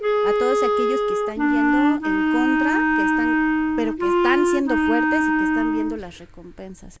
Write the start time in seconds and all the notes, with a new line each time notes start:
0.00 G#4
1.36 D4
1.99 D#4
3.97 F4
4.64 D#4